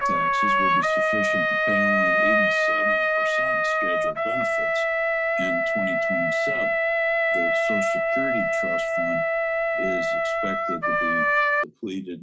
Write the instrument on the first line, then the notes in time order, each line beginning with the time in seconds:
trumpet
0.00 C#5
0.81 D#5
4.15 E5
10.82 D5